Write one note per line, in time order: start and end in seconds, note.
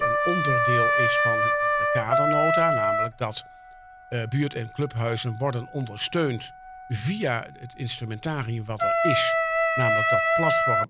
0.00 2.06 D5
2.09 3.10 E5
3.10 8.79 F#5
8.79 10.84 E5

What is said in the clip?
een onderdeel is van de kadernota. Namelijk dat buurt- en clubhuizen worden ondersteund via het instrumentarium wat er is. Namelijk dat platform